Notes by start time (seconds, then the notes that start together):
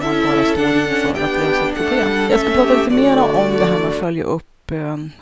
0.00 C#4 E4 A4 E5
0.55 D4 F#5
0.87 C#4
1.14 B3 D4 G4 G5
1.74 A3 A4 F#5
2.01 G3
2.30 A3 C#4 E5
2.61 G4
2.88 D3 A3 F#4 D5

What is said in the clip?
man bara står inför att lösa ett problem. Jag ska prata lite mer om det här med att följa upp eh,